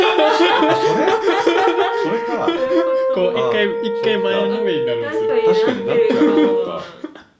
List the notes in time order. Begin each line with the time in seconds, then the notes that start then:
0.02 A4
1.27 A#4
2.55 C5
3.21 A#4
5.11 A4
5.76 A#4